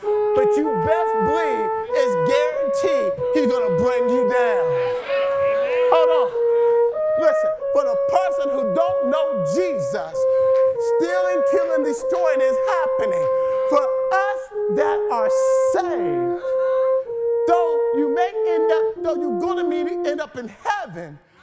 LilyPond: \new Staff \with { instrumentName = "horn" } { \time 4/4 \tempo 4 = 95 gis'4 a'2 b'4 | cis''4 b'2. | cis''4 b'4 ais'4 dis''4 | cis''1 |
c''4 ais'8 cis''4 c''16 ais'16 c''4~ | c''2. gis'4 | c''4 f'4 c''4 ais'4~ | ais'4 a'4 f'2 | }